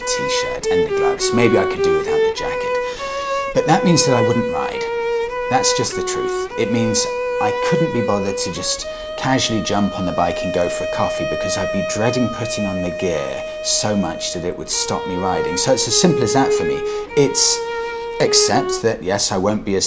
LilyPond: \new Staff \with { instrumentName = "violin" } { \time 4/4 \tempo 4 = 102 b'4 a'8 g'8 fis'4 g'8 a'8 | b'4 cis''4 b'2 | ais'4 b'4 fis'4 b'4~ | b'2~ b'8 cis''8 dis''4~ |
dis''1~ | dis''1~ | dis''4 ais'2 gis'4~ | gis'4 ais'2 gis'8 fis'8 | }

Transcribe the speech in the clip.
t shirt and the gloves. Maybe I could do without the jacket. But that means that I wouldn't ride. That's just the truth. It means I couldn't be bothered to just casually jump on the bike and go for a coffee because I'd be dreading putting on the gear so much that it would stop me riding. So it's as simple as that for me. It's accept that yes, I won't be as